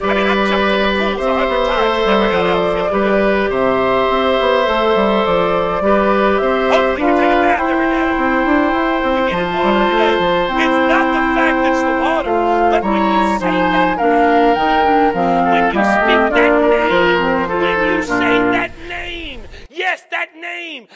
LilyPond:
<<
  \new Staff \with { instrumentName = "flute" } { \time 4/4 \tempo 4 = 103 d''2 e''2 | d''2 e''2~ | e''4 d''2 e''4 | f''4 g''2. |
a''2 g''2~ | g''4 f''4 ais''4 gis''4 | f''4 g''4 f''4 dis''4 | d''4 c''2 ais'4 | }
  \new Staff \with { instrumentName = "oboe" } { \time 4/4 b'2 c''2~ | c''4 b'4 c''2~ | c''2 b'4 c''4 | b'4 c''2.~ |
c''1~ | c''2 cis''4 c''4 | ais'2~ ais'8 a'8 g'4 | f'8 ais'4. a'4 f'4 | }
  \new Staff \with { instrumentName = "clarinet" } { \time 4/4 g'2. a'4~ | a'4 g'2. | a'2 g'2 | f'4 e'2. |
f'2 e'2~ | e'4 f'4 e'4 dis'4 | d'4 dis'8 d'8 c'4 ais8 c'8 | d'8. dis'16 f'8 c'8 f'8 dis'8 d'4 | }
  \new Staff \with { instrumentName = "bassoon" } { \time 4/4 g2 c'8 b8 a8 g8 | f4 g4 c4 c'8 b8 | a8 g8 f4 g4 c'4 | d'4 e'4 c'8 d'8 e'8 c'8 |
f8 g8 a8 f8 c'2~ | c'4 a4 g4 f4 | ais4 dis4 f4 g8 a8 | ais4 f2 ais,4 | }
>>